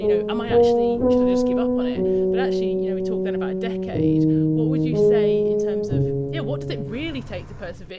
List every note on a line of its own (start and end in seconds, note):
0.00 0.49 G#3
0.49 0.98 A#3
1.00 1.95 B3
1.95 3.92 F#3
3.94 4.91 D#3
4.91 5.90 G#3
5.91 6.89 C#3